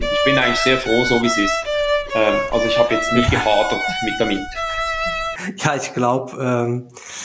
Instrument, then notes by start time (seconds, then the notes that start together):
violin
0.01 D5
0.41 E5
0.84 F#5
1.23 E5
1.65 D5
2.09 C#5
2.52 D5
2.89 E5
3.30 F#5
4.54 E5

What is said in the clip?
Und ich bin eigentlich sehr froh, so wie es ist. Ähm, also ich habe jetzt nicht gehadert mit damit. Ja, ich glaube, ähm,